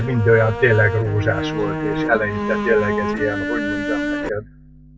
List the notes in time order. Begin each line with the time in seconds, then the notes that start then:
0.00 A#3
1.05 D#3
2.12 G#3
3.17 D4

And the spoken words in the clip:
mind olyan tényleg rózsás volt, és eleinte tényleg ez ilyen, hogy mondjam neked,